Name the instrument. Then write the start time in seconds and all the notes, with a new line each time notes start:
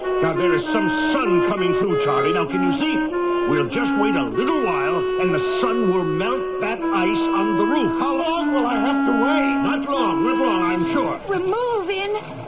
clarinet
0.00 F#4
0.32 F4
0.62 D#4
1.21 F4
1.53 F#4
1.86 G#4
2.47 C#4
2.77 D#4
3.09 F4
3.68 C#4
4.31 F#4
6.78 E4
8.36 D4
8.65 C#4
9.93 E4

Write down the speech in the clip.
Now there is some sun coming through, Charlie. Now can you see? We'll just wait a little while, and the sun will melt that ice on the roof. How long will I have to wait? Not long, not long, I'm sure. We're moving.